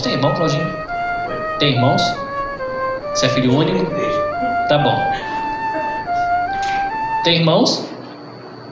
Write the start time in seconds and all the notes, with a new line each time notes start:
0.02 D#5
0.87 F5
1.28 D#5
1.74 F5
2.14 C#5
2.58 C5
3.01 D5
3.46 A#4
3.90 D5
4.31 F5
4.75 G5
5.19 A5
6.05 F5
6.46 G5
6.89 A5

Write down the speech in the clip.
Tem irmão, Claudinho? Tem irmãos? Você é filho único? Tá bom. Tem irmãos?